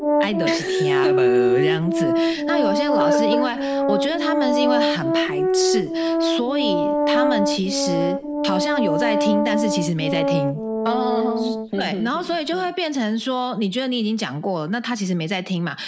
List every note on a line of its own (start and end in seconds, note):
0.00 0.29 D4
0.32 0.61 E4
0.63 1.80 F#4
1.82 2.36 E4
2.36 3.52 D4
3.52 4.10 C#4
4.12 4.99 D4
4.99 5.26 E4
5.26 5.84 F#4
5.85 6.43 E4
6.45 7.62 D4
7.63 8.21 C#4
8.22 9.96 D4
9.96 10.53 C#4
10.53 11.70 A3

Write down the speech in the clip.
爱的是听不这样子。那有些老师，因为我觉得他们是因为很排斥，所以他们其实好像有在听，但是其实没在听。哦，对，然后所以就会变成说，你觉得你已经讲过了，那他其实没在听嘛。